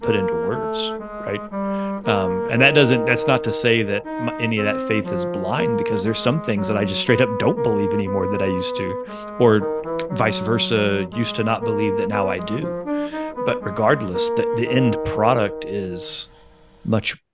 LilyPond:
\new Staff \with { instrumentName = "bassoon" } { \time 4/4 \tempo 4 = 119 ais4 a4 gis4 g4 | ais4 dis2. | dis'4 c'4 f4 ais4 | gis4 fis4 b4 ais4 |
b2 gis4 dis8 e8 | fis2 gis4 ais4 | b8 gis8 f8 d'8 dis'8 b8 gis4 | ais4 dis2. | }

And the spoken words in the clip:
put into words, right? Um, and that doesn't that's not to say that my, any of that faith is blind because there's some things that I just straight up don't believe anymore that I used to, or vice versa used to not believe that now I do. But regardless, the, the end product is much